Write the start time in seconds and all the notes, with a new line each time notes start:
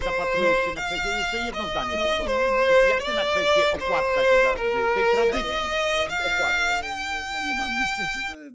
0.01 C5
0.76 F5
1.53 D#5
2.26 C5
2.99 D5
3.79 C5
4.56 A#4
5.32 D#5
6.09 F5
6.82 G5